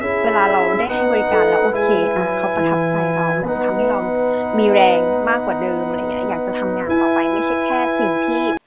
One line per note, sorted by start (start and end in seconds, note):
0.00 0.86 C#4
0.00 0.88 E4
0.00 0.86 G#4
0.00 0.86 E5
0.87 1.29 B3
0.87 1.71 D#4
0.87 8.57 B4
0.87 1.74 F#5
1.30 1.73 A3
1.71 2.14 G#3
1.71 3.43 E4
1.71 3.46 G#5
2.14 2.56 F#3
2.56 3.41 E3
3.43 6.86 B3
3.43 6.85 D#4
3.43 6.88 F#5
6.85 8.56 E4
6.85 8.57 E4
6.85 8.57 G#5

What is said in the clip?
เวลาเราได้ให้บริการแล้วโอเค อะเขาประทับใจเรา มันจะทำให้เรามีแรงมากกว่าเดิมอะไรเงี้ย อยากจะทำงานต่อไปไม่ใช่แค่สิ่งที่